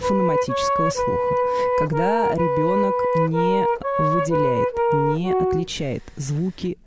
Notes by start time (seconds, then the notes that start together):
0.00 B4
0.46 C#5
0.94 B4
1.90 A#4
2.35 B4
3.30 A#4
3.81 C#5
4.27 B4
4.71 A#4
5.19 F#4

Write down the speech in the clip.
фонематического слуха. Когда ребенок не выделяет, не отличает звуки